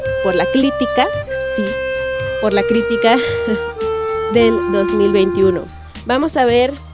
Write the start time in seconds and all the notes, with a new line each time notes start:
0.00 C5
0.62 D5
1.27 C5
2.49 A#4
3.75 A4
4.38 F4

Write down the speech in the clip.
por la crítica, sí, por la crítica del 2021. Vamos a ver